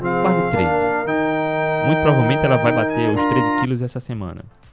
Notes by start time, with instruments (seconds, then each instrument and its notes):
0.00 tuba F3, trombone C4, horn G#4, trumpet F5
0.52 tuba A#3, trombone D4, horn A#4
1.04 tuba D#3, trombone D#4, trumpet G5
2.63 tuba D#4
2.89 trumpet G#5
3.13 tuba D4, trombone F4, trumpet A#5